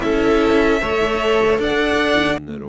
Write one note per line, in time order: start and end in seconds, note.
0.00 0.81 C#4
0.00 0.79 E4
0.00 0.81 A4
0.00 1.58 E5
0.81 1.58 A3
0.81 2.38 A4
0.81 1.60 C#5
1.58 2.37 D4
1.58 2.38 D5
1.58 2.38 F#5